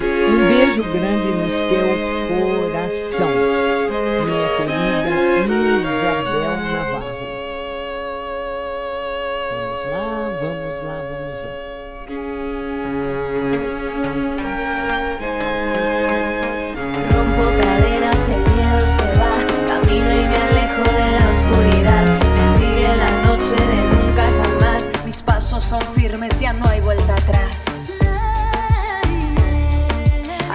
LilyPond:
<<
  \new Staff \with { instrumentName = "violin" } { \time 4/4 \tempo 4 = 77 cis''4 dis''2. | f''4 dis''4 gis''4 fis''8 f''8 | fis''4 f''2.~ | f''1~ |
f''2~ f''8 g''4 gis''8~ | gis''4. f''2 fis''8~ | fis''4. f''2 dis''8 | f''8 dis''8 f''4 dis''4 cis''4 | }
  \new Staff \with { instrumentName = "violin" } { \time 4/4 gis'8 ais'8 c''2. | cis''4 c''8 cis''8 dis''8 c''8 ais'8 cis''8~ | cis''8 c''8 cis''2.~ | cis''2.~ cis''8 gis'8~ |
gis'2~ gis'8 ais'4 c''8~ | c''4. gis'2 ais'8~ | ais'8 gis'2 ais'4. | gis'8 ais'8 gis'8 fis'4 f'4. | }
  \new Staff \with { instrumentName = "viola" } { \time 4/4 f'4 dis'2 gis'4~ | gis'2 dis'8 f'8 fis'8 ais'8 | gis'1~ | gis'2.~ gis'8 cis'8~ |
cis'2.~ cis'8 dis'8~ | dis'4. cis'2~ cis'8~ | cis'8 dis'4 cis'2~ cis'8~ | cis'2 c'4 gis4 | }
  \new Staff \with { instrumentName = "cello" } { \time 4/4 cis'4 gis2. | cis'4 gis8 ais8 c'8 cis'8 dis'4 | gis4 cis'2.~ | cis'1~ |
cis'8 cis4 cis'4 ais4 gis8~ | gis4. cis4 cis'8 c'16 b16 ais8~ | ais8 c'4 cis'8 c'8 ais8 gis8 fis8 | f8 fis8 gis4 gis,4 cis4 | }
>>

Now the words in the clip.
Um beijo grande no seu coração. Minha querida Isabel Navarro. Vamos lá, vamos lá, vamos lá. Rompo cadenas, el miedo se va. Camino y me alejo de la oscuridad. Me sigue la noche de nunca jamás. Mis pasos son firmes, ya no hay vuelta